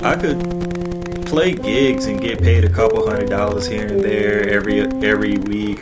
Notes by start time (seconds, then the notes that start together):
0.00 F3
1.58 C4
2.36 F2
2.76 A3
3.10 B3
3.90 G3
4.66 C4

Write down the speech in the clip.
I could play gigs and get paid a couple hundred dollars here and there every every week